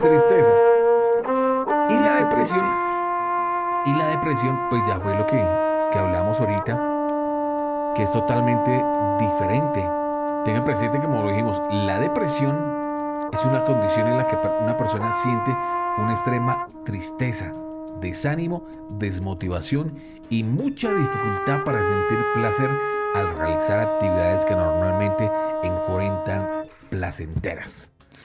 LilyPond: \new Staff \with { instrumentName = "trombone" } { \time 4/4 \tempo 4 = 72 ais4. c'8 d'4 f'4~ | f'2 dis'2 | d'1~ | d'1 |
dis'2 f'2 | dis'1~ | dis'4 g'4 gis'2 | dis'1 | }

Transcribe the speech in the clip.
tristeza. Y la depresión, triste. y la depresión, pues ya fue lo que, que hablamos ahorita, que es totalmente diferente. Tengan presente, como lo dijimos, la depresión es una condición en la que una persona siente una extrema tristeza, desánimo, desmotivación y mucha dificultad para sentir placer al realizar actividades que normalmente encuentran placenteras.